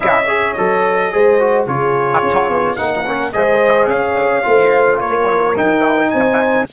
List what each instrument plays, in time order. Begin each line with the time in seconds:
0.00 tuba C#4, trombone E4, horn D#5, trumpet E5
0.26 trombone G#4, horn C#5
0.53 tuba F#3, trombone A4, trumpet D#5
1.11 tuba G#3, trombone G#4, horn C5
1.39 trombone F#4
1.66 tuba C#3, trombone F4, horn G#4, trumpet C#5
2.22 tuba C#4
2.49 tuba B3
2.76 tuba A#3, trombone D#4, horn A#4, trumpet F#5
3.06 trombone C#4
3.32 tuba G#3, trombone G#4, horn C5, trumpet D#5
3.86 tuba C#4, horn C#5, trumpet F5
4.43 tuba A3, trombone F4, horn C5
4.98 tuba A#3, horn A#4, trumpet C#5
5.56 tuba D#4, trombone D#4, trumpet G5
6.09 tuba C4, horn C5, trumpet G#5